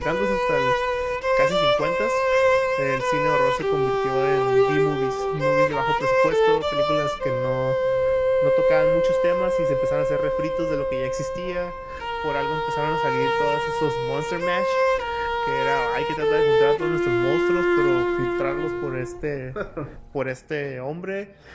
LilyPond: \new Staff \with { instrumentName = "violin" } { \time 4/4 \tempo 4 = 100 b'2 c''8 d''8 c''4~ | c''4 b'4 g'2~ | g'4 c''8 ais'8 c''8 a'8 d''4 | c''1~ |
c''1 | ais'1 | c''4 ais'2 a'4 | f'1 | }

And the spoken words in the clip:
tantos hasta el casi cincuentas, el cine horror se convirtió en B-movies, movies de bajo presupuesto, películas que no, no tocaban muchos temas y se empezaron a hacer refritos de lo que ya existía. Por algo empezaron a salir todos esos Monster Mash, que era hay que tratar de juntar a todos nuestros monstruos, pero filtrarlos por este, por este hombre